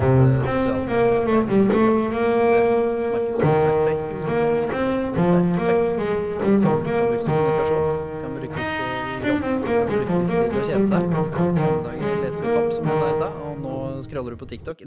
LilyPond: \new Staff \with { instrumentName = "double bass" } { \time 4/4 \tempo 4 = 140 c4 c'4 ais4 a8 g8 | a4 ais2. | dis2 ais4 c'4 | f4 ais4 gis4 g8 dis8 |
ais4 dis2. | dis'4. d'8 c'8 ais8 gis8 f8 | ais8 gis8 g8 f8 dis8 f8 dis4 | gis4 ais4 dis2 | }